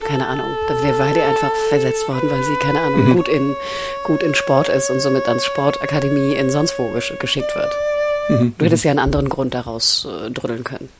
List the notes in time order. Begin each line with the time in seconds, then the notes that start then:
0.00 A4
2.11 B4
3.17 C#5
7.39 D5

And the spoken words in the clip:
Keine Ahnung. Dann wäre Weile einfach versetzt worden, weil sie, keine Ahnung, Mhm. gut in, gut in Sport ist und somit ans Sportakademie in sonst wo gesch geschickt wird. Du hättest ja einen anderen Grund daraus äh, drütteln können.